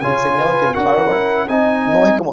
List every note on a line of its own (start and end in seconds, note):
0.00 0.75 C#3
0.00 0.74 F4
0.00 0.38 C#5
0.00 0.73 G#5
0.38 0.73 B4
0.73 1.48 C#4
0.73 1.10 F#4
0.73 1.47 A#4
0.73 1.47 F#5
1.10 1.47 E4
1.48 2.19 C4
1.48 2.19 D#4
1.48 2.19 D#5
1.48 2.19 G#5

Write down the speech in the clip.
te enseñaba que en Harvard no es como